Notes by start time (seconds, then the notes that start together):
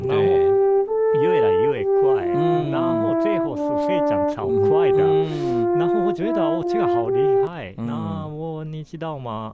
0.00 G4
0.87 A4
1.75 G4
2.19 F4
2.63 E4
3.49 D4
4.39 G4
5.29 F4
6.18 E4
6.60 F4
7.04 G4